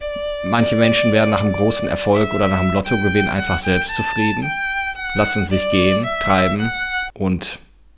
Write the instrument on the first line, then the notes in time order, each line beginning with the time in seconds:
violin
0.00 D5
2.14 E5
2.84 G5
3.35 F#5
3.62 G5
3.88 A5
4.41 G5
4.95 F#5
5.51 D5
6.03 E5
6.58 F#5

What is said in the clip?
Manche Menschen werden nach einem großen Erfolg oder nach einem Lottogewinn einfach selbst zufrieden, lassen sich gehen, treiben und